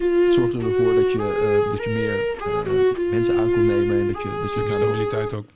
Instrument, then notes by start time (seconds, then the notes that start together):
viola
0.00 F4
0.61 F#4
1.19 G#4
1.78 A#4
2.40 G#4
2.65 F#4
2.95 F4
4.14 G#4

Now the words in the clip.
Dat zorgde ervoor dat je, eh, dat je meer eh, mensen aan kon nemen en dat je. Dat je Stukje stabiliteit ook.